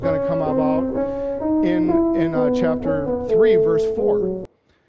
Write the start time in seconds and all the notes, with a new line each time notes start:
0.01 C#4
0.46 C4
0.94 C#4
1.40 D#4
1.88 E4
2.34 B3
2.84 C#4
3.06 B3
3.28 A3
3.98 G#3
4.20 F#3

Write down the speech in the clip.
going to come about in, in uh, chapter 3, verse 4.